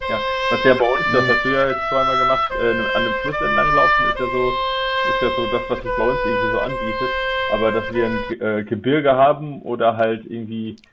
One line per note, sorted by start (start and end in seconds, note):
0.00 0.82 C5
0.82 1.66 D5
1.68 2.50 E5
2.50 3.31 C5
3.31 4.15 D5
4.15 5.81 C5
5.84 6.67 B4
6.67 7.92 C5
7.93 8.33 B4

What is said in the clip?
Ja. Was ja bei uns, mhm. das hast du ja jetzt zweimal gemacht, äh, an dem Fluss entlanglaufen, ist ja so, ist ja so das, was sich bei uns irgendwie so anbietet. Aber dass wir ein äh, Gebirge haben oder halt irgendwie